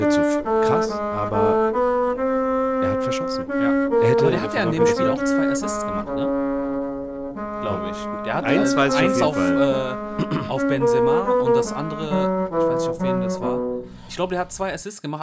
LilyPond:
\new Staff \with { instrumentName = "bassoon" } { \time 4/4 \tempo 4 = 139 d'4 a4 gis4 a4 | b4 c'2. | cis'4 ais4 gis4 ais8 c'8 | cis'4 gis4 cis2~ |
cis4 gis2~ gis8 cis'8~ | cis'8 c'4 cis'4 gis4.~ | gis8 cis'8 ais4 b8 ais8 gis4 | fis4 e4 fis4 b,4 | }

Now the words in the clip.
wäre zu krass, aber er hat verschossen. Ja. Er hätte Aber der hat ja in dem Spiel auch zwei Assists gemacht, ne? Glaube ich. Der hat Eins äh, weiß ich auf eins auf, Fall. Äh, auf Benzema und das andere, ich weiß nicht, auf wen das war. Ich glaube, der hat zwei Assists gemacht.